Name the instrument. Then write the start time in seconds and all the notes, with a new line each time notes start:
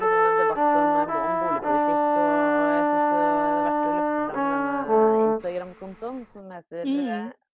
trombone
0.00 A4
0.55 D4
1.08 E4
1.63 D4
4.34 C#4
4.86 A3